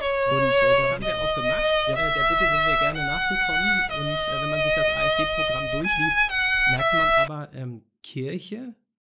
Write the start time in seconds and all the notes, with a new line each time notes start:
0.00 C#5
1.01 D#5
1.95 E5
2.94 F#5
3.89 D#5
5.84 G#5
6.29 F#5
6.78 E5